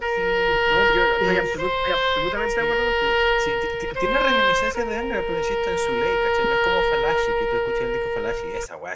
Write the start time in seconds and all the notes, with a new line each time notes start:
0.01 A#4
1.58 C5
2.35 A#4
3.95 C5
4.74 A#4